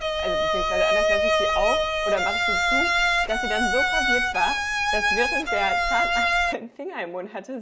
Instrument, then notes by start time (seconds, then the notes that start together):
violin
0.00 D#5
2.17 F5
3.28 F#5
4.34 G#5
5.46 F5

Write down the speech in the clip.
also beziehungsweise anders lasse ich sie auf oder mache ich sie zu, dass sie dann so verwirrt war, dass während der Zahnarzt seinen Finger im Mund hatte,